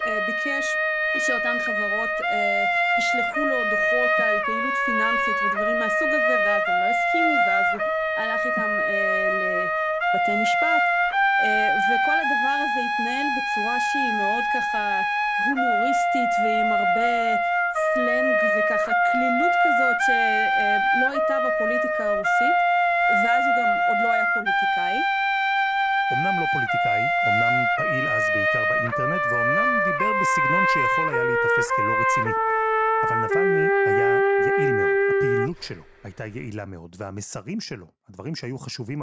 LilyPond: \new Staff \with { instrumentName = "trumpet" } { \time 4/4 \tempo 4 = 54 dis''2 f''4 dis''4 | cis''4 dis''4 f''4 dis''4~ | dis''4 f''4 g''4 gis''4~ | gis''2 f''2 |
dis''4 f''4 g''4 dis''4 | f''2 g''2 | f''4 dis''4 d''4 c''4 | ais'8 c''8 a'4 g'2 | }